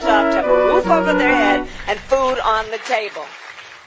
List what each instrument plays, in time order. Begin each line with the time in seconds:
0.00 bassoon C#4, clarinet E4, oboe A#4, flute E5
0.41 bassoon B3, clarinet F#4, oboe B4, flute D5
0.82 bassoon F#3, clarinet E4, oboe A#4, flute C#5
1.04 clarinet D4, flute B4
1.24 bassoon B2, oboe F#4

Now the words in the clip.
job to have a roof over their head and food on the table.